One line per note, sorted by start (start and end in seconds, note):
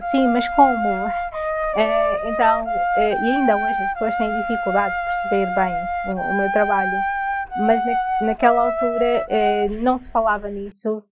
0.00 1.32 F5
1.32 1.73 D#5
1.73 2.17 D5
2.17 2.61 D#5
2.64 3.08 F5
3.09 3.94 G5
3.94 6.15 F5
6.15 7.48 G5
7.48 8.36 F#5
8.38 9.26 E5
9.26 9.70 F#5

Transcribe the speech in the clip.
Sim, mas como? então, e ainda hoje as pessoas têm dificuldade de perceber bem o, o meu trabalho, mas na, naquela altura não se falava nisso,